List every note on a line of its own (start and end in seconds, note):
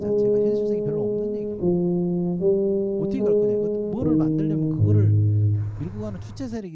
0.00 1.58 G#3
1.61 2.40 F3
2.40 3.18 G3
3.18 3.97 G#3
4.01 4.78 D#3
4.78 5.57 G#2